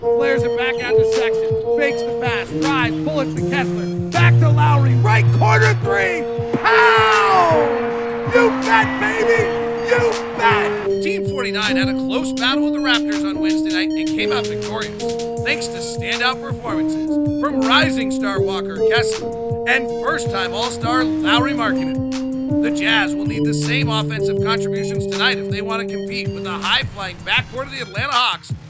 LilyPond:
\new Staff \with { instrumentName = "tuba" } { \time 4/4 \tempo 4 = 72 ais4 a4 ais4 dis4 | f4 ais,2 ais4 | a4 ais4 c'4 ais4~ | ais8 gis8 g4 c'4 d'4 |
dis'4 gis4 ais2 | dis'8 d'8 c'4 g8 a8 ais4~ | ais4 dis'8 d'8 c'4 d'4 | d4 g2. | }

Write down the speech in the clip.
Flares it back out to Sexton. Fakes the pass. Drives. Bullets to Kessler. Back to Lauri. Right corner three. Pow! You bet, baby! You bet! Team 49 had a close battle with the Raptors on Wednesday night and came out victorious, thanks to standout performances from rising star Walker Kessler and first time All Star Lauri Markkanen. The Jazz will need the same offensive contributions tonight if they want to compete with the high flying backcourt of the Atlanta Hawks